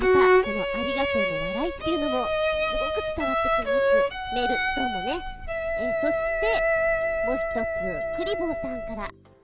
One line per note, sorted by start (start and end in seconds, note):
0.01 0.43 F#4
0.43 1.79 C#5
1.80 3.17 D#5
3.19 3.65 E5
3.65 4.10 C#5
4.10 5.46 F#5
5.46 9.10 E5